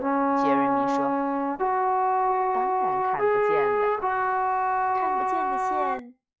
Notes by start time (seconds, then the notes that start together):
0.00 C#4
1.59 F#4
3.18 G#4
4.01 F#4